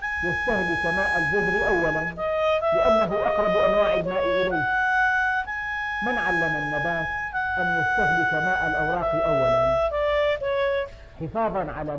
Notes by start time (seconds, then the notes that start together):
0.00 G#5
2.16 D#5
2.60 E5
3.08 D#5
4.04 C#5
4.50 F#5
5.45 G#5
7.32 F#5
8.99 E5
9.90 D5
10.40 C#5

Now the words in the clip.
يستهلك ماء الجذر أولا لأنه أقرب أنواع الماء إليه. من علم النبات أن يستهلك ماء الأوراق أولا؟ حفاظا على